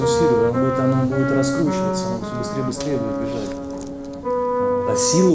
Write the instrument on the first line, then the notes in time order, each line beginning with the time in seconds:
bassoon
0.00 A#3
0.52 C4
1.10 C#4
1.65 F#3
2.19 G#3
2.72 C#3
4.22 B3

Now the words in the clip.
усиливаться, оно будет, оно будет раскручиваться, оно все быстрее и быстрее будет бежать. А силы